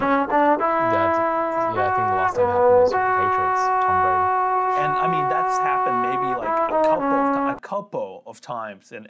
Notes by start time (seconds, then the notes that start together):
0.00 C#4
0.30 D4
0.59 E4
1.75 F#4
2.34 B3
2.91 F#4
6.42 E4
6.70 D#4
6.98 C#4